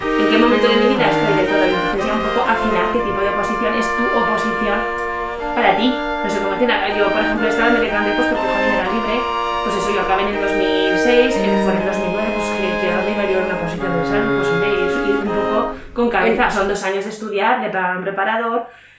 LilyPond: <<
  \new Staff \with { instrumentName = "oboe" } { \time 4/4 \tempo 4 = 122 dis''2 f''4 g''4 | dis''4 f''8 dis''8 d''2~ | d''2. f''4~ | f''2 g''4 f''4 |
g''4 a''4 ais''2~ | ais''4 g''2 ais''4 | gis''1 | f''2. dis''4 | }
  \new Staff \with { instrumentName = "viola" } { \time 4/4 ais'4 c''4 ais'2 | c''2 ais'2~ | ais'1~ | ais'1~ |
ais'4 c''4 d''2~ | d''4 ais'2. | c''1 | gis'1 | }
  \new Staff \with { instrumentName = "trombone" } { \time 4/4 g'4 gis'4 d'4 dis'8 f'8 | g'4 f'2.~ | f'2. d'4~ | d'2 dis'4 ais4 |
dis'2 f'2~ | f'4 dis'2.~ | dis'1 | cis'2. dis'4 | }
  \new Staff \with { instrumentName = "cello" } { \time 4/4 dis'4 gis4 dis4 dis'8 d'8 | c'8 ais8 a4 ais2~ | ais1~ | ais2 dis'4 d'4 |
dis'4 c'4 ais2~ | ais4 dis'2 g4 | gis1 | cis2 cis'4 c'4 | }
>>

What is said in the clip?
¿En qué momento de mi vida estoy de todo? Y entonces ya un poco afinar qué tipo de oposición es tu oposición para ti. No sé cómo decir, yo por ejemplo estaba, me decanté pues porque Jolín era libre, pues eso, yo acabé en el 2006, él fue en el 2009, pues que, que a dónde iba yo en una posición de salud, pues hombre, ir, ir un poco con cabeza, son dos años de estudiar, de preparar un preparador,